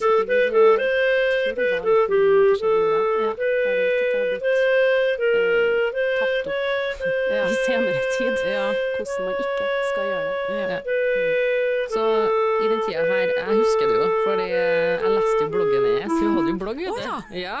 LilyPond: \new Staff \with { instrumentName = "clarinet" } { \time 4/4 \tempo 4 = 116 a'8 b'8 a'8 c''4. b'8 a'8 | g'4 a'4. b'4.~ | b'8 c''4. ais'4. c''8~ | c''8 cis''4 c''2~ c''8~ |
c''4. cis''2~ cis''8~ | cis''4 b'2 a'4~ | a'4 b'4 a'2 | b'4 a'4 gis'4 e'4 | }